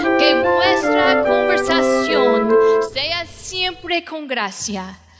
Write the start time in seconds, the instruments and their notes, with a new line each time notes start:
0.00 tuba E4, trombone G4, horn C5, trumpet G5
0.42 tuba F4, trombone F4, trumpet A5
0.64 tuba E4, trombone G4
0.81 tuba D4, trombone A4, horn D5, trumpet F5
1.02 tuba C4
1.24 tuba B3, trombone G4, trumpet G5
1.65 tuba C4, horn C5, trumpet E5
2.07 tuba G#3, trombone E4, horn B4
2.46 tuba A3, horn A4, trumpet C5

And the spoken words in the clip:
Que vuestra conversación sea siempre con gracia